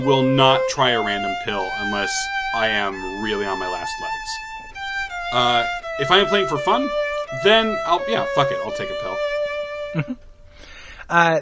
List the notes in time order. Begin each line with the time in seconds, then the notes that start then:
0.00 C5
0.78 F5
1.47 G5
2.91 A5
4.74 G5
5.09 F5
5.82 E5
6.54 D5
7.27 E5
7.97 C#5
8.67 D5